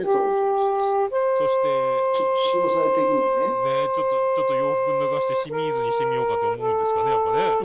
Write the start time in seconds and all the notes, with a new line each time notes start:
0.00 G4
1.10 C5
5.49 A#4
6.56 A4